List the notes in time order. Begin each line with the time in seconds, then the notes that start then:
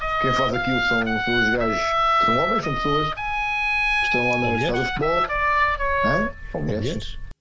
0.00 D#5
0.52 F5
1.06 F#5
1.59 E5
2.62 D#5
3.16 G#5
4.73 F#5
5.01 E5
5.28 D5
5.78 C#5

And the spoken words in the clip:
Quem faz aquilo são, são os gajos, são homens, são pessoas que estão lá na Ou Universidade do? Futebol. Hã? Ou. Mulheres?